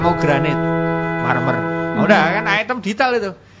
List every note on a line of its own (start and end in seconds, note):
0.00 2.57 E3
0.00 2.57 E4
0.00 2.57 G#4
0.00 2.57 B4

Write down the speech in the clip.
mau granit, marmer. Oh, udah mm -hmm. kan item detail itu.